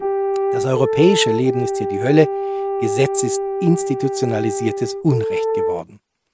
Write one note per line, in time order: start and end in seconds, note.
0.00 0.70 G4
0.72 1.44 A4
1.45 5.06 G4
5.08 5.79 A4